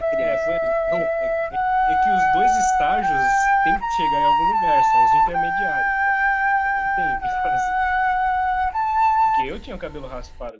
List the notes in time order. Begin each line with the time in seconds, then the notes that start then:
0.00 E5
1.49 F#5
3.01 G5
3.80 A#5
4.53 A5
5.32 G5
7.20 F#5
8.72 A5